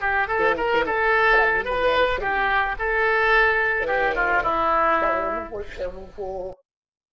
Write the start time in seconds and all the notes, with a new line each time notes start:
0.00 G4
0.27 A4
0.57 A#4
0.86 A4
1.64 B4
2.20 G4
2.78 A4
3.87 G4
4.15 F4
4.43 E4